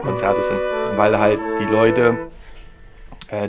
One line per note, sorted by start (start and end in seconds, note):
0.00 0.92 F#4
0.00 1.36 B4
0.00 1.39 D5
0.06 0.70 B3
0.70 0.92 A3
0.92 1.39 G#3
0.92 2.28 E4
1.37 1.84 A3
1.37 2.28 A4
1.37 1.84 C#5
1.84 2.29 E3
1.84 2.31 B4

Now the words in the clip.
mhm. Konzerte mhm. sind. Weil halt die Leute, äh,